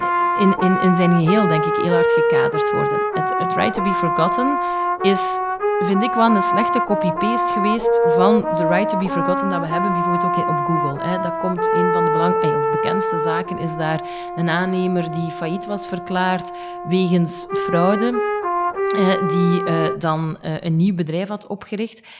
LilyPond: \new Staff \with { instrumentName = "trombone" } { \time 4/4 \tempo 4 = 96 f'4 fis'4 gis'4 ais'4 | gis'4 fis'4 f'2 | fis'4 gis'8 fis'8 f'4 dis'8 f'8~ | f'8 ais4 dis'4 cis'4 f'8~ |
f'4. e'4 a'4.~ | a'4. f'2~ f'8~ | f'1 | g'4 gis'8 f'8 g'2 | }